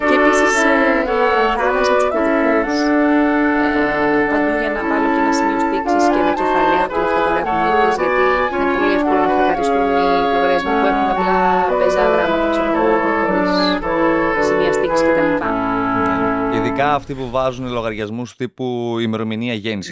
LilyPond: <<
  \new Staff \with { instrumentName = "flute" } { \time 4/4 \tempo 4 = 113 d''4 e''4 fis''4 d''4 | e''4 fis''2.~ | fis''4 a''2 f''8 gis''8 | a''4 gis''4 fis''4 gis''4~ |
gis''4 fis''4 f''2 | fis''4 a''4 d''4 e''4 | cis''4 d''4 cis''4 b'4~ | b'4 a'2. | }
  \new Staff \with { instrumentName = "oboe" } { \time 4/4 a'2 cis''4 b'4 | a'1~ | a'2.~ a'8 b'8 | c''4 b'4 cis''4 d''4 |
cis''4 a'8 b'8 cis''2~ | cis''2 b'2 | a'4. gis'8 a'2 | gis'4 e'2. | }
  \new Staff \with { instrumentName = "clarinet" } { \time 4/4 fis'4 e'4 a'4 fis'4 | e'4 d'2.~ | d'4 e'2 f'4 | fis'4 gis'4 a'8 gis'8 fis'4 |
f'4 fis'4 gis'2 | cis'4 fis'2 e'4~ | e'4 d'4 e'4 fis'4 | e'8 d'8 cis'2. | }
  \new Staff \with { instrumentName = "bassoon" } { \time 4/4 d'4 cis'4 b8 a8 b4 | cis'4 d'2 d4 | d'4 cis'2 d'4 | dis'4 e'4 a4 b4 |
cis'8 d'4. cis'2 | a8 gis8 fis4 b8 a8 gis4 | a8 gis8 fis4 e4 d4 | e4 a,2. | }
>>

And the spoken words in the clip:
Και επίσης ε, θα άλλαζα τους κωδικούς ε, παντού για να βάλω και ένα σημείο στήξης και ένα κεφαλαίο και όλα αυτά τα ωραία που μου είπες, γιατί είναι πολύ εύκολο να χακαριστούν οι λογαριασμοί που έχουν απλά πεζά γράμματα, ξέρω εγώ, χωρίς σημεία στήξης κτλ. ναι, ναι. Και ειδικά αυτοί που βάζουν λογαριασμούς τύπου ημερομηνία γέννησης.